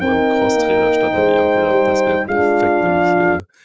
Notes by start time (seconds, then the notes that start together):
0.00 C4 D#4 A#4 G5
0.54 A#3
1.12 G#3 C5
1.69 G3
2.27 G#3 D4 F4 F5
2.80 F3